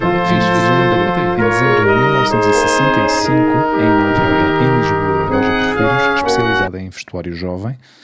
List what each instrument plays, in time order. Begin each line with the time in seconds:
0.00 tuba F3, saxophone F4, trumpet A4, oboe C5
1.38 tuba A#3, trumpet A#4, oboe C#5
1.62 tuba G#3
1.81 tuba G3, saxophone D#4, oboe D#5
2.30 tuba G#3, trumpet G#4, oboe C5
2.54 tuba A#3
2.77 tuba C4
2.99 tuba C#4
3.22 tuba D#4, oboe A#4
3.72 trumpet G4
4.35 tuba D#3
5.29 tuba C4, trumpet G#4, oboe F#5
5.75 tuba C#4, saxophone C#4, oboe F5
6.23 tuba A#3, trumpet F#4, oboe F#5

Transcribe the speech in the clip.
Olha, Fiz, em, fiz, conta, dezembro, conta em dezembro de 1965 é inaugurada em Lisboa a loja Porfírios, especializada em vestuário jovem,